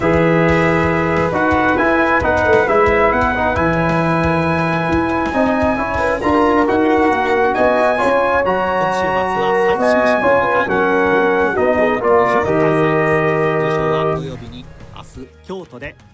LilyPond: <<
  \new Staff \with { instrumentName = "trumpet" } { \time 4/4 \tempo 4 = 135 e''2. fis''4 | gis''4 fis''4 e''4 fis''4 | gis''1~ | gis''2 ais''4 fis''4~ |
fis''4 gis''2 ais''4~ | ais''2 gis''2 | fis''2 dis''4 d''4 | dis''1 | }
  \new Staff \with { instrumentName = "horn" } { \time 4/4 b'1~ | b'1~ | b'1 | dis''4 cis''8 b'8 ais'2~ |
ais'4 dis''4 cis''2~ | cis''4 ais'4 dis''4 cis''8 b'8 | ais'2 fis'8 gis'8 ais'4~ | ais'1 | }
  \new Staff \with { instrumentName = "trombone" } { \time 4/4 gis'2. fis'4 | e'4 dis'4 e'4. dis'8 | e'1 | dis'4 e'4 f'4 fis'4~ |
fis'2 f'4 fis'4~ | fis'2. f'4 | cis'2 dis'4 f'4 | g'1 | }
  \new Staff \with { instrumentName = "tuba" } { \time 4/4 e2. dis'4 | e'4 b8 a8 gis4 b4 | e2. e'4 | c'4 cis'4 d'4 dis'4 |
ais4 b4 cis'4 fis4~ | fis2 b4 cis'4 | fis2 b4 ais4 | dis1 | }
>>